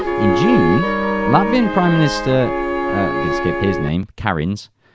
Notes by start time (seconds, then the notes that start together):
0.00 C#3 F4 G#4 C#5
0.79 G3 D#4 A#4
1.57 G#3 G#4 C5
2.38 C#3 F4 C#5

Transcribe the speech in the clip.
In June, Latvian Prime Minister uh, I'm going to skip his name, Kariņš,